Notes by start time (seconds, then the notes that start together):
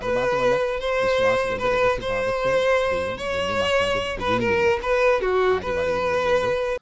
0.01 B4
0.79 C5
1.58 B4
2.01 C5
3.17 C#5
4.20 B4
4.39 A#4
4.82 B4
5.21 F#4
5.61 B4